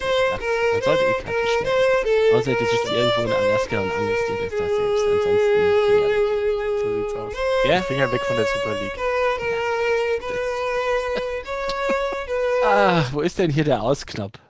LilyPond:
\new Staff \with { instrumentName = "violin" } { \time 4/4 \tempo 4 = 147 c''4 ais'4 c''4 ais'4 | c''4 a'4 ais'4 d''4 | c''4 ais'2 gis'4~ | gis'1~ |
gis'2 c''4 cis''4~ | cis''2 b'4 ais'4~ | ais'4 b'2. | cis''2 b'2 | }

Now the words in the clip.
Nee, Lachs. Man sollte eh kein Fisch mehr essen. Außer du das bist stimmt. irgendwo in Alaska und angelst dir das da selbst. Ansonsten Finger weg. So sieht's aus. Gell? Finger weg von der Super League. Ja, komm. Das. ah, wo ist denn hier der Ausknopf?